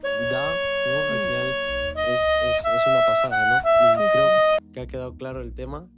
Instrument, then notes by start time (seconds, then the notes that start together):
clarinet
0.03 C#5
1.95 D#5
2.63 E5
3.29 F#5
3.63 E5
3.96 D#5